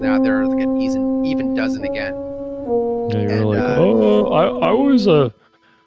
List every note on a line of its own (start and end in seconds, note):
0.00 1.76 C4
1.79 2.66 C#4
2.66 3.54 A#3
3.55 5.28 B3